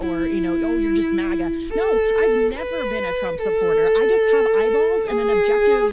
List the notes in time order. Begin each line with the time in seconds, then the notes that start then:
0.02 E4
1.70 A4
2.55 B4
3.38 A4
5.07 G#4